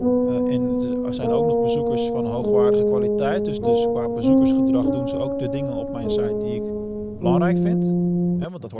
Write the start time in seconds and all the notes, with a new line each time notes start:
0.00 B3
1.22 A#3
2.42 G#3
3.62 A#3
4.22 C4
4.84 C#4
6.03 G#3
7.22 F3